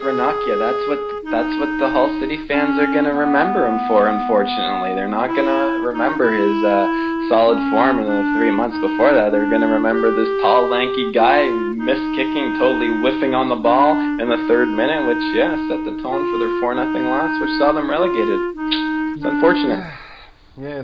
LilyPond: \new Staff \with { instrumentName = "clarinet" } { \time 4/4 \tempo 4 = 97 gis'2 dis'2 | cis'4 b2.~ | b8 e'4 dis'8 e'2 | cis'4 d'4 dis'4 d'4 |
g'2 f'4 dis'4~ | dis'2 d'4 dis'4~ | dis'2 f'4 dis'4~ | dis'4 f'4 dis'4 d'4 | }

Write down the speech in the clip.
Ranocchia. That's what that's what the Hull City fans are gonna remember him for. Unfortunately, they're not gonna remember his uh, solid form in the three months before that. They're gonna remember this tall, lanky guy miss kicking, totally whiffing on the ball in the third minute, which yeah set the tone for their four nothing loss, which saw them relegated. It's unfortunate, yeah,